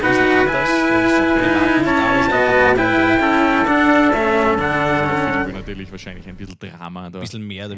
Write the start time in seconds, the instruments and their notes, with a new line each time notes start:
0.00 cello D#4 F#4, trumpet B4 F#5
0.45 cello E4, trumpet G#5
1.39 cello D#4
1.84 cello C#4, trumpet C#5 A5
2.30 cello B3 F#4, trumpet D#5
2.75 cello E4, trumpet B4 G5
3.20 cello C#4, trumpet A4
3.65 cello D4, trumpet F#5
4.12 cello A3 C#4, trumpet E5
4.58 cello D3 D4, trumpet F#5
5.03 cello C#4